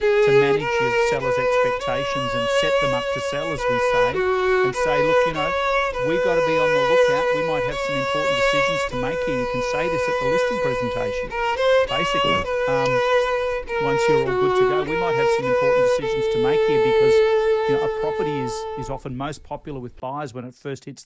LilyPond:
\new Staff \with { instrumentName = "violin" } { \time 4/4 \tempo 4 = 101 gis'4 ais'4 b'4 cis''4~ | cis''2 b'4 fis'4 | b'4 cis''4 b'2~ | b'4 cis''2 b'4~ |
b'2. ais'8 c''8 | cis''4 b'2 ais'4 | fis'4 ais'4 b'4 a'4~ | a'1 | }